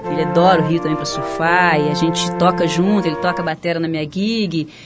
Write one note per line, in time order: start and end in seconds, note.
0.00 0.71 F3
0.00 0.37 F4
0.00 0.70 A4
0.00 0.71 C5
0.37 0.71 D#4
0.71 1.40 A#3
0.71 1.06 D4
0.71 1.07 F4
0.71 1.41 D5
1.08 1.40 E4
1.08 1.43 G4
1.40 2.81 F3
1.40 3.48 F4
1.40 2.82 A4
1.40 2.82 C5
2.81 3.48 A#3
2.81 3.48 A#4
2.81 3.48 C#5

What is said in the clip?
Ele adora o Rio também para surfar. E a gente toca junto, ele toca batera na minha gig.